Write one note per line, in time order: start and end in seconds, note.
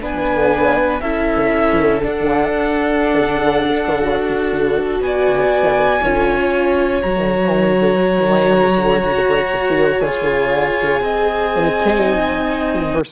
0.00 1.00 B3
0.00 1.00 D4
0.00 1.01 B4
0.00 1.00 G#5
1.00 2.00 C#4
1.00 2.02 E4
1.00 5.01 A4
1.00 2.00 E5
2.02 4.01 D4
2.02 4.99 D4
2.02 5.01 F#5
4.01 6.01 F#4
4.99 5.99 B3
4.99 7.01 G#5
5.06 6.02 D5
6.01 7.01 C#4
6.01 7.02 F4
6.01 11.02 C#5
7.02 9.02 F#3
7.02 10.01 F#4
7.02 10.00 A#5
9.02 10.02 F#4
10.00 11.00 F4
10.00 11.99 G#4
10.00 13.00 G#5
11.00 13.00 C4
11.00 13.01 D#5
11.99 12.99 D#4